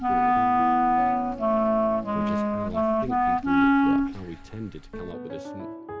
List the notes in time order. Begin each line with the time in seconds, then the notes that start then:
0.00 B3
1.37 A3
2.02 G#3
2.71 A3
3.07 B3
3.42 C#4